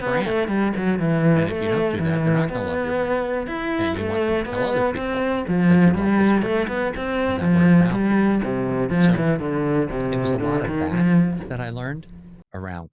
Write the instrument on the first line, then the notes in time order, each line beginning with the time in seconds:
cello
0.00 B3
0.25 A3
0.47 G3
0.76 F#3
0.99 E3
1.48 A3
1.99 E3
2.49 B3
3.47 E4
3.97 A3
4.45 B3
4.95 C4
5.47 F3
5.94 G3
6.42 A3
6.68 B3
6.96 C4
7.40 F3
7.91 G3
8.43 C3
8.90 F3
9.16 E3
9.39 D3
9.90 C3
10.39 D3
10.67 D#3
10.90 F3